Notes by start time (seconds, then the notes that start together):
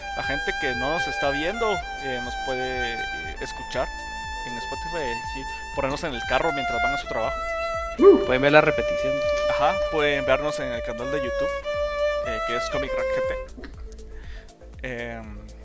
0.00 G5
1.53 F5
1.82 G5
3.36 A5
6.13 G5
6.41 F5
7.05 E5
7.97 D5
11.01 C#5
11.64 D5
12.25 E5
12.70 D5
12.86 C5